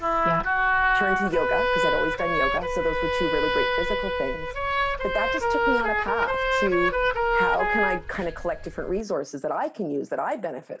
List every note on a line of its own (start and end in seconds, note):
0.00 0.43 E4
0.44 1.30 F#4
1.31 2.18 B4
2.18 2.61 C#5
2.61 4.54 B4
4.54 4.97 C#5
4.99 5.40 C5
5.40 5.83 A#4
5.83 6.05 G#4
6.07 6.26 A#4
6.26 6.69 C5
6.71 6.92 C#5
6.92 7.13 B4
7.15 7.57 A#4
7.57 8.00 G#4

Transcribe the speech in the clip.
Yeah. Turn to yoga because I'd always done yoga. So, those were two really great physical things. But that just took me on a path to how can I kind of collect different resources that I can use that I benefit